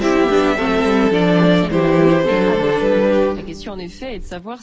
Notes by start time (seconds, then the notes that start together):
0.00 C4 E4 G4 E5
0.29 B3 D4
0.56 A3 C4 A4
0.84 G3
1.10 F3 D4 D5
1.70 E3 E4 G4 C5
2.23 F#3 D4 A4
2.53 D3
2.79 G3 B4
3.09 G4